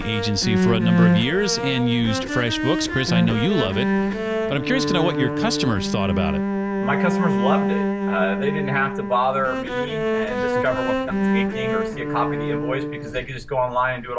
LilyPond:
\new Staff \with { instrumentName = "cello" } { \time 4/4 \tempo 4 = 146 ais4 fis4 f4 ais4~ | ais4 c'8 d'8 dis'4 f'8 f8 | ais8 a8 g4 a4 d4~ | d2 g2~ |
g1~ | g2. c'8 b8 | a4 b4 c'4 g4 | a4 d2. | }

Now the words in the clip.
agency for a number of years and used FreshBooks. Chris, I know you love it, but I'm curious to know what your customers thought about it my customers loved it. Uh, they didn't have to bother me and discover what's outstanding or see a copy of the invoice because they could just go online and do it